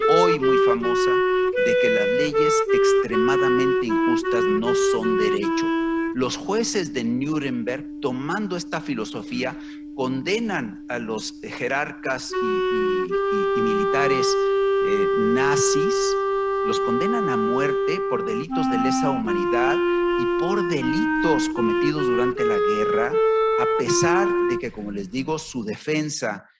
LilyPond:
\new Staff \with { instrumentName = "clarinet" } { \time 4/4 \tempo 4 = 78 a'8 g'8 fis'4 b'4 a'8 g'8 | fis'4 e'8 fis'8 g'8 fis'8 e'4 | d'1~ | d'1 |
fis'4 g'2.~ | g'1 | c'4 f'2 dis'4 | f'8 fis'8 gis'4 a'4 f'4 | }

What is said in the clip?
hoy muy famosa, de que las leyes extremadamente injustas no son derecho. Los jueces de Nuremberg, tomando esta filosofía, condenan a los jerarcas y, militares eh, nazis, los condenan a muerte por delitos de lesa humanidad y por delitos cometidos durante la guerra, a pesar de que, como les digo, su defensa